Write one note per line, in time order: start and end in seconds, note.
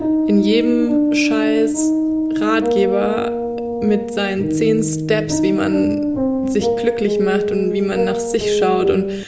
0.00 0.87 D#4
0.87 1.74 D4
1.74 2.61 D#4
2.61 4.38 A#3
4.40 5.28 D#3
5.29 5.71 D#4
5.71 6.15 D4
6.15 6.59 C4
6.61 7.04 A#3
7.04 7.93 G#3
7.95 8.39 A#3
8.39 8.80 G#3
8.80 9.23 G3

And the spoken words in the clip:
In jedem Scheiß Ratgeber mit seinen zehn Steps, wie man sich glücklich macht und wie man nach sich schaut und